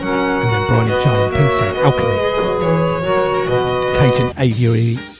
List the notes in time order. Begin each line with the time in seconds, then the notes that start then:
0.00 F#3 C#4 A#4 F#5
0.44 F#4
0.87 B3 B4 D#5
1.30 A#3 C#5 E5
1.71 B3 B4 D#5
1.95 A#3
2.16 G#3 G#4
2.40 F#3
2.60 E3 C#5
3.02 F#3 F#4 A#4
3.46 B2 B4 D#5
3.89 B3